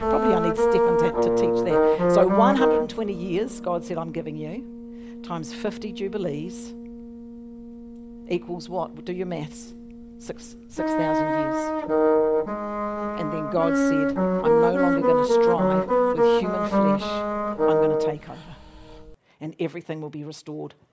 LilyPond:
\new Staff \with { instrumentName = "bassoon" } { \time 4/4 \tempo 4 = 106 a4 ais4 ais,4 dis8 f8 | g8 dis8 ais2.~ | ais1~ | ais1~ |
ais2. dis'4~ | dis'4 dis4 gis2 | cis'4 fis8 ais8 cis'8 b8 ais8 fis8 | b8 ais8 gis8 g8 gis4 dis4 | }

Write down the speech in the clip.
Probably I need Stefan to, to teach that. So 120 years, God said, I'm giving you, times 50 jubilees equals what? Do your maths. 6,000 6, years. And then God said, I'm no longer going to strive with human flesh. I'm going to take over. And everything will be restored